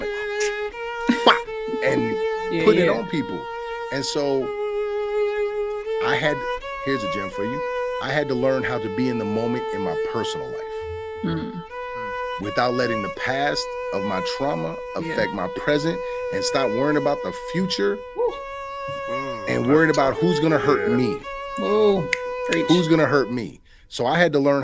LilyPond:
\new Staff \with { instrumentName = "violin" } { \time 4/4 \tempo 4 = 82 gis'4 ais'4 a'2 | ais'2 gis'2 | a'8 b'8 cis''4 b'4 a'4~ | a'1 |
b'4 cis''4 b'2~ | b'8 ais'8 b'2.~ | b'4 cis''2 b'8 a'8 | gis'4 cis''4 b'2 | }